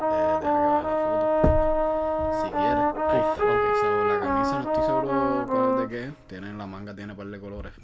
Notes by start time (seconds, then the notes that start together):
0.00 D#4
0.42 D4
0.82 D#4
2.52 D4
2.95 D#4
3.38 G#4
4.23 C#4
4.64 D#4
5.06 C#4
5.47 C4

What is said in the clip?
Eh, deja que baje la foto. Si quieres. Ahí Uf, está. So, la camisa no estoy seguro cuál es de qué. Tiene la manga, tiene un par de colores.